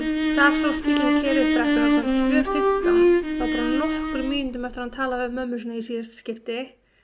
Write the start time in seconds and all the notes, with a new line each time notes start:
0.00 D#4
0.84 D4
1.24 D#4
1.62 D4
2.02 C4
2.45 G4
2.82 F4
3.22 D#4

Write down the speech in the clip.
Þar sást bílinn keira upp brekkuna kl. 2.15 þá bara nokkru mínundum eftir að hann talaði við mömmu sinni í síðast skipti